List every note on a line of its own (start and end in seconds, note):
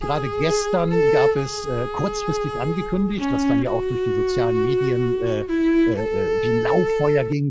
0.01 0.91 G#4
0.91 1.34 A4
1.34 3.18 G#4
3.18 3.64 C#4
3.66 5.49 F#4
5.49 5.94 E4
5.96 7.32 A4